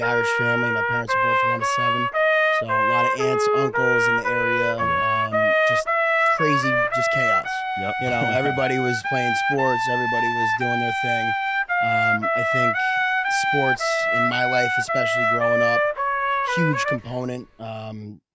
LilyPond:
\new Staff \with { instrumentName = "trumpet" } { \time 4/4 \tempo 4 = 113 ais'2 c''4 cis''4 | dis''4 c''4 gis'4 ais'4 | b'4 cis''4 dis''4 e''4 | cis''8 d''8 e''4 fis''2~ |
fis''4 g''4 a''2 | g''2 f''4 e''4 | fis''4 g''4 e''4 fis''4 | e''4 d''4 cis''4 b'8 cis''16 d''16 | }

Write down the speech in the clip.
Irish family. My parents are both one of seven. So a lot of aunts, uncles in the area. Yeah. Um, just crazy, just chaos. Yep. You know, everybody was playing sports, everybody was doing their thing. Um, I think sports in my life, especially growing up, huge component. Um,